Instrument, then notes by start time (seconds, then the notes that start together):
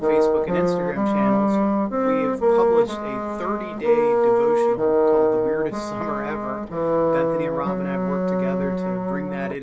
bassoon
0.00 D#3
0.46 F3
0.94 G3
1.90 C4
2.40 A#3
2.86 G#3
3.83 A#3
4.77 D#3
5.70 G#3
6.70 E3
7.63 F#3